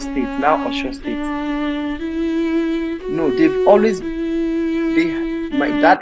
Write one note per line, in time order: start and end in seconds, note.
0.00 0.99 C#4
1.04 1.99 D4
1.99 2.99 E4
3.00 4.00 F#4
4.01 5.50 E4
5.50 5.96 D4